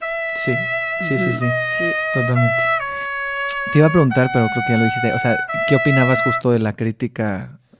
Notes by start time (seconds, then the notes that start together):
0.01 E5
1.40 D#5
2.34 E5
2.79 C#5
4.10 F#5
5.47 E5